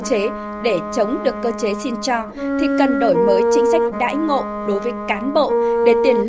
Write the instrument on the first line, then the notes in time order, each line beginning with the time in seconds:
bassoon
0.00 G#3
2.34 C#4
3.12 A#3
3.90 G#3
5.46 A#3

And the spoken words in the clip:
chế để chống được cơ chế xin cho, thì cần đổi mới chính sách đãi ngộ đối với cán bộ để tiền